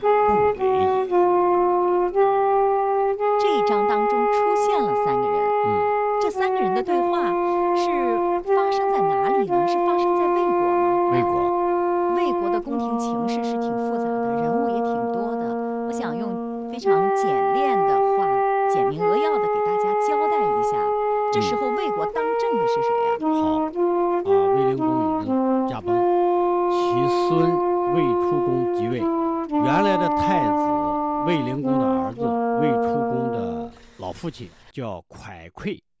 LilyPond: \new Staff \with { instrumentName = "saxophone" } { \time 4/4 \tempo 4 = 57 gis'8 fis'8 f'4 g'4 gis'4~ | gis'2 fis'8 f'4. | g'4 f'2. | ais1 |
g'2 gis'2~ | gis'4 ais'4 dis'8 f'8 g'8 dis'8 | c'8 f'2. e'8 | d'2 c'8 ais4. | }